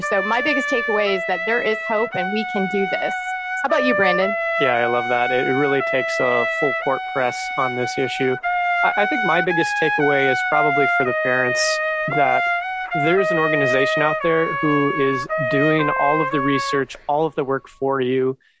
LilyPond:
\new Staff \with { instrumentName = "trumpet" } { \time 4/4 \tempo 4 = 114 d''2 e''2 | fis''2. d''4 | e''4 fis''2 e''4~ | e''4 fis''2. |
f''4 fis''4 gis''4 fis''4 | f''4 dis''2 f''4 | fis''8 f''8 dis''2 cis''4~ | cis''4 dis''4 c''4 cis''4 | }